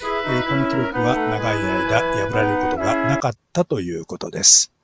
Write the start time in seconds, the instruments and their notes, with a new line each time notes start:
0.00 bassoon E4, clarinet G#4, oboe B4, flute E5
0.24 bassoon D#4, clarinet F#4
0.42 bassoon C#4, clarinet E4
0.70 oboe A#4
0.91 bassoon B3, clarinet D#4, oboe B4, flute F#5
1.13 bassoon A3
1.37 bassoon G#3, clarinet E4, flute G#5
1.61 bassoon F#3
1.84 bassoon E3
2.30 bassoon B3, clarinet D#4, flute F#5
2.76 bassoon C#4, clarinet E4, oboe G#4, flute E5